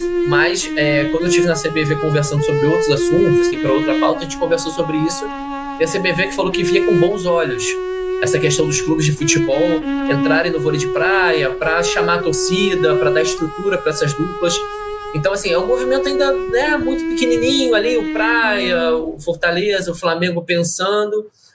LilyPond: \new Staff \with { instrumentName = "viola" } { \time 4/4 \tempo 4 = 101 f'4 dis'4 f'8 gis'4. | a'4 f'4 dis'4 cis'4~ | cis'2. f'4 | fis'2.~ fis'8 e'8 |
dis'8 cis'4 fis'2 gis'8~ | gis'8 fis'2 gis'4.~ | gis'2 fis'2 | e'2 dis'4 b4 | }